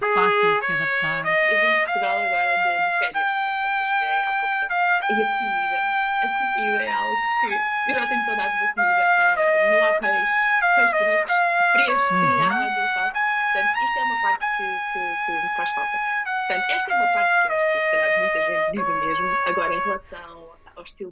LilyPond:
\new Staff \with { instrumentName = "trumpet" } { \time 4/4 \tempo 4 = 96 gis'4 cis''4 dis''4 f''4~ | f''4 g''2~ g''8 f''8 | g''2. ais''4 | gis''2 f''4 dis''4 |
gis''4 f''8 dis''8 f''4 cis''4 | fis''4 gis''4 ais''4 gis''4~ | gis''2 fis''4 f''4 | dis''2 cis''2 | }